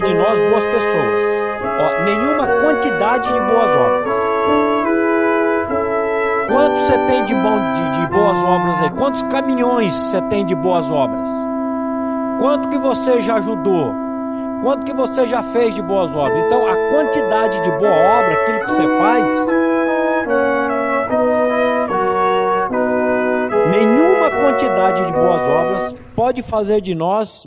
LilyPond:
<<
  \new Staff \with { instrumentName = "trumpet" } { \time 4/4 \tempo 4 = 74 dis''2 e''4 fis''4 | d''4 cis''4 b'4 e''4 | g''2 a''4 g''4~ | g''1~ |
g''1 | a''2 e''4 fis''4 | gis''4 fis''8 e''8 dis''4 cis''4 | b'4 e''2 dis''4 | }
  \new Staff \with { instrumentName = "horn" } { \time 4/4 c''2 cis''2 | b'4 a'4 gis'4 a'4 | g'4 c''2.~ | c''1~ |
c''1~ | c''4 cis''2 b'4~ | b'4 cis''4 b'4 ais'4 | fis'4 b'4 cis''4 b'4 | }
  \new Staff \with { instrumentName = "trombone" } { \time 4/4 gis'2. fis'4~ | fis'4 e'2. | d'4 e'4 f'4 e'4~ | e'1~ |
e'1~ | e'2 a'4 fis'4 | e'8 dis'8 cis'4 dis'8 e'8 fis'4 | dis'4 gis'4 fis'2 | }
  \new Staff \with { instrumentName = "tuba" } { \time 4/4 gis2 cis'4 ais4 | b4 cis'8 d'8 e'4 cis'4 | b4 c'4 f4 c'4~ | c'1~ |
c'1 | a2 cis'4 dis'4 | e'4 ais4 b4 fis4 | b4 gis4 ais4 b4 | }
>>